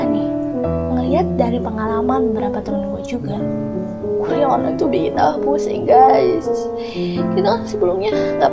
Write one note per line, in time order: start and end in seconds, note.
0.00 0.53 D4
0.53 1.06 B3
1.06 1.58 F3
1.58 1.85 F#3
1.86 2.12 G#3
2.12 2.37 A3
2.37 2.63 B3
2.67 3.19 C#4
3.19 3.73 C#3
3.73 4.00 F#3
4.01 4.27 G#3
4.27 4.53 A#3
4.53 4.80 C4
4.81 5.34 C#4
5.34 5.88 G#3
5.88 6.42 A3
6.43 6.94 A#3
6.94 7.47 F3